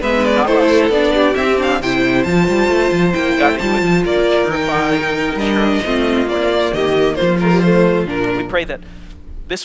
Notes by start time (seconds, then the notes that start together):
0.00 G#3 B3 B4 E5
0.25 D5
0.44 A3 E4 A4 C5
0.89 B3 D4 D5
1.14 G4
1.34 C4 E5
1.58 D4 F5
1.80 C3 E4 C5 G5
2.23 F3 F4 A5
2.48 G3
2.68 A3
2.91 F3
3.13 A#3 E4 G5
3.37 A3
3.58 G3 F4 A5
3.81 F3
4.04 A#3 A#4 D5
4.47 D#3 D#4 G5
5.34 G3 D4 D#5
5.85 A3 C4 F4
6.26 A#3 D5
6.72 D#3 G4 D#5
7.15 F4 C5
7.21 F3
7.40 A3 A#4
7.52 G3
7.60 A3 C5
8.05 A#2 D4 A#4